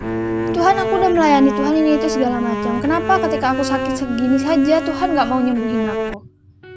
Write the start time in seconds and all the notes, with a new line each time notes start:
0.01 A2
0.58 A3
1.17 G#3
1.72 A3
2.26 G#3
2.86 A3
3.43 C4
3.99 C#4
5.56 A3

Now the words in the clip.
Tuhan aku udah melayani Tuhan ini itu segala macam. Kenapa ketika aku sakit segini saja Tuhan gak mau nyembuhin aku?